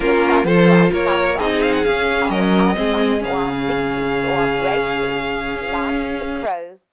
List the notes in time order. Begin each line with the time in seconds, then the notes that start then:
0.00 A#3 C#4 F4 A#4
0.44 F3 F4 A4 C5
0.92 A#3 A#4 C#5
1.38 C4 D#4 G#4 D#5
1.62 F5
1.72 F#5
1.84 C#4 F5
2.29 F#3 A#4 D#5
2.75 G#3 C4 G#4
3.19 C#3 C#4 F5
5.54 C#4